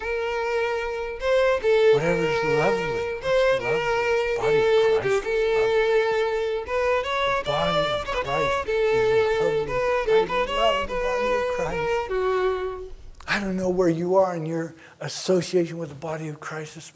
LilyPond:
\new Staff \with { instrumentName = "violin" } { \time 4/4 \tempo 4 = 149 ais'2. c''4 | a'4 ais'2. | c''4 ais'2 a'4~ | a'8 g'8 a'2.~ |
a'8 b'4 cis''4 d''4. | cis''16 b'16 cis''4 a'2~ a'8 | b'4 a'8 b'8 cis''4 b'4~ | b'4 ais'4 fis'2 | }